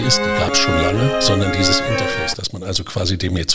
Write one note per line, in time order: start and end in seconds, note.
0.00 0.47 G#3
0.00 1.87 G#4
0.00 0.46 C5
0.00 0.47 F#5
0.46 0.93 C#4
0.46 0.93 C#5
0.46 0.94 F5
0.93 1.39 C4
0.93 1.40 D#5
0.93 1.42 D#5
1.39 1.86 C#4
1.39 2.34 C#5
1.39 1.89 F5
1.87 2.11 C4
1.87 2.34 A#4
1.87 2.34 G5
2.14 2.34 A#3